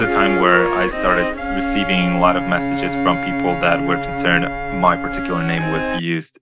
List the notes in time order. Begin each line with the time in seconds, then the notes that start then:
0.00 C#4 F4 G#4 F5
0.43 A#3 A#4 C#5
0.90 C4 D#4 G#4 D#5
1.33 C#4 F5
2.23 C#3
5.11 C#4
5.36 F#5
5.55 C4 D#4 G#5